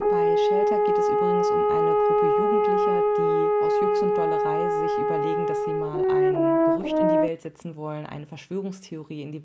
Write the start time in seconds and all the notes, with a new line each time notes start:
0.00 G#4
5.93 F#4
6.34 E4
6.83 D#4